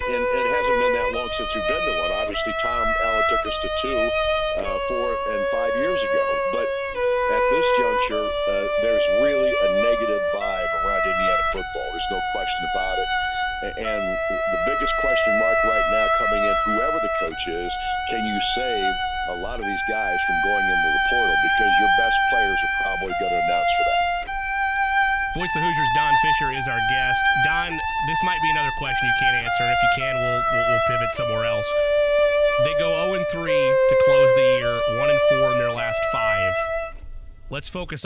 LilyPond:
\new Staff \with { instrumentName = "violin" } { \time 4/4 \tempo 4 = 52 b'4 dis''4 e''4 dis''4 | cis''2 b'4 d''4~ | d''4 e''4 fis''2 | e''2. fis''4~ |
fis''4 g''2. | f''4 g''4 a''4 g''4 | a''4 g''8 f''8 e''4 d''4~ | d''4 c''4 d''4 e''4 | }